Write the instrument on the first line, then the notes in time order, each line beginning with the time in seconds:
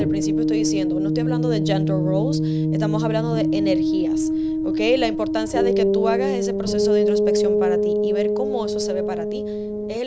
tuba
0.00 D#3
3.32 D#4
5.54 G3
6.65 G#3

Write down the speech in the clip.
el principio estoy diciendo, no estoy hablando de gender roles, estamos hablando de energías, ¿ok? La importancia de que tú hagas ese proceso de introspección para ti y ver cómo eso se ve para ti es